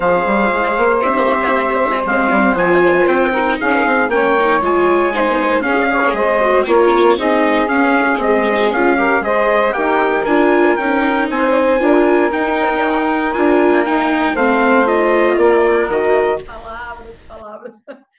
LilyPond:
<<
  \new Staff \with { instrumentName = "trumpet" } { \time 4/4 \tempo 4 = 117 f''2 e''2 | f''4 gis''4 g''4 f''4 | g''4 gis''2 f''4 | dis''4 cis''4 dis''4 f''4 |
dis''4 f''4 dis''4 g''4 | gis''4 g''4 gis''2 | g''2 gis''4 g''4 | f''4 dis''4 d''4 dis''4 | }
  \new Staff \with { instrumentName = "saxophone" } { \time 4/4 c''1~ | c''2~ c''8 ais'8 gis'4 | cis''2 c''4 gis'8 cis''8 | c''4 ais'4 gis'2~ |
gis'4. ais'8 c''4 ais'4~ | ais'2 c''4 ais'4~ | ais'1 | c''2 ais'2 | }
  \new Staff \with { instrumentName = "viola" } { \time 4/4 gis'2 g'2 | c'4 f'4. dis'4. | cis'8 dis'8 f'4 dis'4 cis'8 gis'8~ | gis'8 fis'8 f'4 dis'4 cis'4 |
gis4 f'8 g'8 gis'4 g'4 | f'4 dis'2 f'4 | dis'2 f'4 dis'4 | c'4 f'2 fis'4 | }
  \new Staff \with { instrumentName = "bassoon" } { \time 4/4 f8 g8 gis8 ais8 c'2 | gis8 g8 f4 c'4 cis'8 c'8 | ais4 gis2 cis'4 | gis4 ais4 c'4 cis'4 |
c'4 cis'4 gis4 dis'4 | d'4 cis'4 c'4 d'4 | dis'2 d'4 dis'4 | a2 ais4 dis4 | }
>>